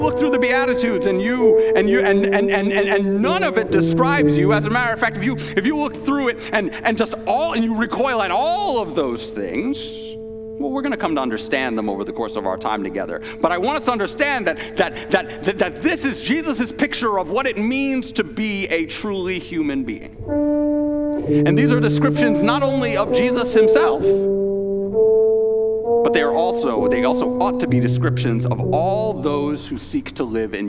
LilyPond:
\new Staff \with { instrumentName = "tuba" } { \time 4/4 \tempo 4 = 65 b4. a8 g4. fis8 | e8 d8 a2.~ | a1~ | a1~ |
a1~ | a2 d'4 d4 | d'8 cis'8 b8 a8 g4 a4 | ais4 b4 b,4 fis4 | }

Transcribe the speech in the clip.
look through the Beatitudes and you and you and and, and, and none of it describes you, as a matter of fact, if you if you look through it and, and just all and you recoil at all of those things, Well, we're going to come to understand them over the course of our time together. But I want us to understand that, that, that, that, that this is Jesus' picture of what it means to be a truly human being. And these are descriptions not only of Jesus himself, but they are also, they also ought to be descriptions of all those who seek to live in